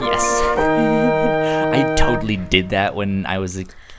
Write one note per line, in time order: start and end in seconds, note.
0.00 0.54 A#3
0.00 0.57 F4
0.00 2.25 A#4
0.00 0.56 D5
0.54 2.22 D#3
0.54 2.26 D#4
0.54 2.24 G5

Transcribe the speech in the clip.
Yes. I totally did that when I was a